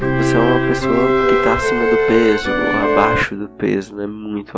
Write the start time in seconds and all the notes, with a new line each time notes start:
0.00 C3 E4 G4 C5
0.79 C4 G4 C5 E5
1.21 B3
1.61 A3 A4 F#5
2.44 B3 D4 D5
2.82 A3 C5